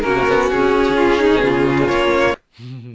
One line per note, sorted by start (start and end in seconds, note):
0.00 0.26 A#3
0.00 2.34 C#4
0.00 0.96 F#4
0.00 0.47 A#4
0.27 0.50 B3
0.50 1.43 C#4
0.50 1.88 G#4
0.96 1.18 F4
1.18 1.41 D#4
1.43 1.88 C#3
1.43 2.34 F4
1.88 2.34 A#3
1.88 2.34 C#5